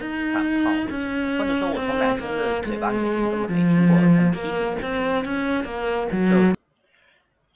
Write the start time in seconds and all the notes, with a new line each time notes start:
0.00 D#4
0.90 C#4
1.75 C4
2.19 A#3
2.64 G#3
3.48 F3
4.33 A#3
4.81 C4
5.25 C#4
5.64 A#3
6.11 F#3